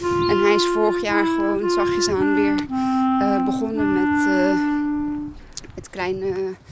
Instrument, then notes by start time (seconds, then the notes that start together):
clarinet
0.00 F4
1.06 E4
1.59 F4
2.16 D4
2.66 C4
3.72 D4